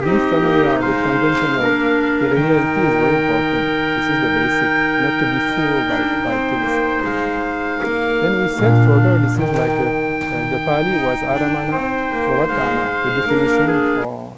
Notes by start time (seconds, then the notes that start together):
0.00 C4 D#4 G4 D#5
0.40 A#3
0.80 G#3 C5 F5
1.58 A#3 D4 A#4
2.35 D#3 D#4 G5
5.48 D#4
5.87 D4
6.23 C4
6.30 C5
6.63 A#3
7.03 G#3 F5
7.82 A#3 A#4
8.59 A#2 D4
9.37 D#3 D#4 G5
10.91 D#4
11.34 D4
11.71 C4 C5
12.11 A#3
12.48 G#3 F5
13.26 A#3 D4 A#4
13.67 G#4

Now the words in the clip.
be familiar with conventional reality is very important. This is the basic, not to be fooled by, the, by things. Then we said further, this is like a, uh, the Pali was Aramana Vavatana, the definition or